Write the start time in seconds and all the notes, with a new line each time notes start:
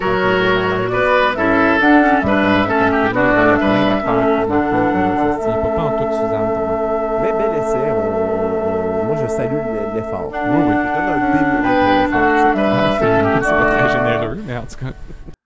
0.00 F#3 F#4 A#4 C#5
0.88 B3 B4 D5
1.34 C#4 E4 A4 E5
1.79 D4 F#5
2.01 C#4
2.20 G3 E5
2.26 D4 B4
2.66 A3 C#4 A4
2.91 G4
3.11 B3 D4 F#4 D5
3.35 A3
3.56 G3 B4 E5
4.02 A3 C#4 A4
4.48 D3 D4 F#5
4.70 E3
4.92 F#3
5.15 D3
5.36 A3 C#4 E5
10.29 D4 F#5
11.19 C#4
11.62 B3 B4 G5
12.10 A3 F#4 F#5
12.52 G3 B4 E5
12.98 A3 C#4 A4
13.23 G4
13.40 D3 A3 F#4 D5